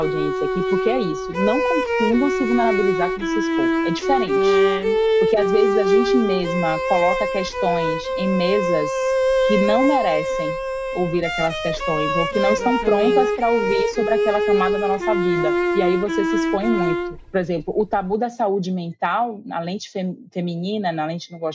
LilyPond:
\new Staff \with { instrumentName = "violin" } { \time 4/4 \tempo 4 = 112 fis'2~ fis'8 b'4 ais'8 | fis'2 e'4. fis'8 | g'4 a'4 g'2 | c''2 b'4 c''4~ |
c''1~ | c''4 f''8 dis''8 cis''4 c''8 ais'8 | gis'4 ais'4 gis'2 | f'2 e'4 f'4 | }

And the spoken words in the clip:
audiência aqui, porque é isso. Não confundam se vulnerabilizar com se expor. É diferente. É. Porque às vezes a gente mesma coloca questões em mesas que não merecem ouvir aquelas questões ou que não Exatamente. estão prontas para ouvir sobre aquela camada da nossa vida. E aí você se expõe muito. Por exemplo, o tabu da saúde mental, na lente fem feminina, na lente, não gosto